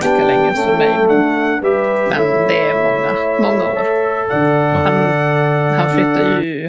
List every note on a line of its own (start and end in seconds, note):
0.00 0.55 B3
0.00 0.55 D4
0.00 0.54 G4
0.00 1.08 G5
0.54 1.62 A3
0.54 1.08 C#4
0.54 1.61 A4
1.08 1.61 D4
1.08 1.62 F#5
1.61 2.13 G3
1.61 2.16 G4
1.61 2.14 B4
1.61 4.29 E5
2.13 4.28 A3
2.13 3.75 E4
2.13 4.29 C#5
3.75 6.43 A4
4.29 5.90 D3
4.29 6.43 D5
4.29 6.43 F#5
5.90 6.44 D4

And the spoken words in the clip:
lika länge som mig, men, men det är många, många år. Ja. Han, han flyttar ju,